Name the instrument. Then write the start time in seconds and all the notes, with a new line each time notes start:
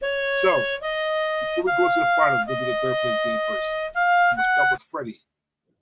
clarinet
0.01 C#5
0.81 D#5
1.66 F5
2.46 D#5
3.94 F5
4.35 F#5